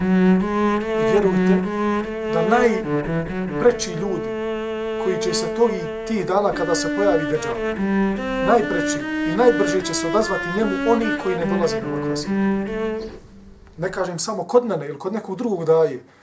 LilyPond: \new Staff \with { instrumentName = "cello" } { \time 4/4 \tempo 4 = 147 fis4 gis4 a4 fis4 | gis4 a2 d8 e8 | fis8 d8 a2.~ | a1 |
d'2 ais8 a8 g4 | c'4 d'4 dis'4 d'4 | e'4 f'4 cis'4 d'8 ais8 | g8 a8 d4 g4 a4 | }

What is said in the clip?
I vjerujte da najpreći ljudi koji će se tog i tih dana kada se pojavi deđal, najpreći i najbrže će se odazvati njemu oni koji ne dolazi na ovakva sjela. Ne kažem samo kod mene ili kod nekog drugog daje,